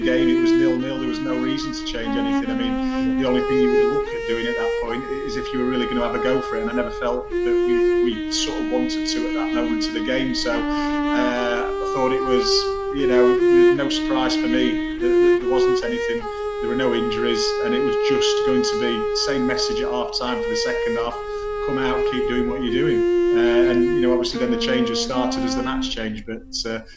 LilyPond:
\new Staff \with { instrumentName = "viola" } { \time 4/4 \tempo 4 = 74 e'4 dis'4. cis'8 c'4 | gis'4 ais'4 gis'2~ | gis'4 f'4 dis'2~ | dis'4 d'4 g'2 |
fis'8 f'8 dis'4. f'8 fis'8 ais'8 | gis'1~ | gis'4 ais'4 gis'2 | f'2 ais4 c'4 | }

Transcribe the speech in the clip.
game. It was nil nil. There was no reason to change anything. I mean, yeah. the only thing you would look at doing at that point is if you were really going to have a go for it. And I never felt that we we sort of wanted to at that moment of the game. So uh, I thought it was. You know, no surprise for me that, that there wasn't anything. There were no injuries, and it was just going to be same message at half time for the second half. Come out, keep doing what you're doing. Uh, and you know, obviously, then the changes started as the match changed. But uh,